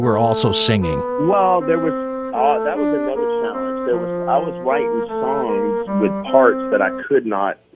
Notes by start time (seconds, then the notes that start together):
0.00 A3
0.80 B3
1.59 C4
2.33 A3
2.73 D4
3.14 A#3
3.51 C4
3.91 F3
4.68 A#3
5.07 A3
5.46 A#3
5.85 G3
6.25 C4